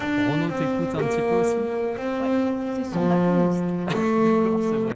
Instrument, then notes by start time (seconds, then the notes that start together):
double bass
0.00 D4
0.49 C4
1.00 A#3
1.96 C4
2.92 F3
3.93 A3